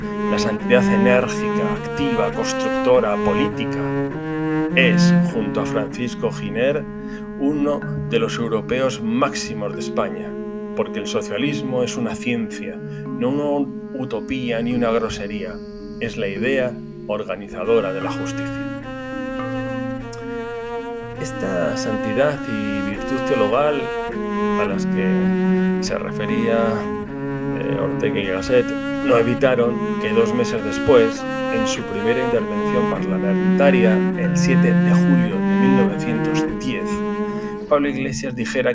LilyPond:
\new Staff \with { instrumentName = "cello" } { \time 4/4 \tempo 4 = 51 gis8 g8 gis8 ais8 c'8 gis8 cis8 dis8 | f8 cis8 gis2.~ | gis1~ | gis2. cis'4 |
c'4 ais4 c'4 cis'8 c'8 | ais8 gis8 fis4 gis4 cis4 | cis'4 gis4 cis'8 c'8 ais8 gis8 | fis4 f4 g8 dis8 gis4 | }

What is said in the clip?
la santidad enérgica, activa, constructora, política. Es, junto a Francisco Giner, uno de los europeos máximos de España, porque el socialismo es una ciencia, no una utopía ni una grosería, es la idea organizadora de la justicia. Esta santidad y virtud teologal a las que se refería eh, Ortega y Gasset no evitaron que dos meses después, en su primera intervención parlamentaria, el 7 de julio de 1910, Pablo Iglesias dijera